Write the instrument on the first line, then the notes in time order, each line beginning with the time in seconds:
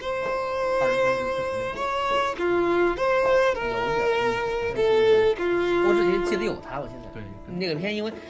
violin
0.00 C5
1.75 C#5
2.38 F4
2.97 C5
3.54 A#4
4.76 A4
5.38 F4